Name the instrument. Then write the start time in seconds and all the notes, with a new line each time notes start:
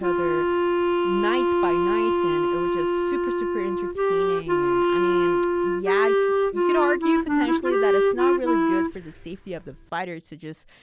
clarinet
0.00 F4
3.95 G4
4.46 F4
5.83 G4
6.52 F4
6.99 E4
7.25 D4
7.46 E4
7.62 F4
7.70 G4
8.15 F4
8.42 E4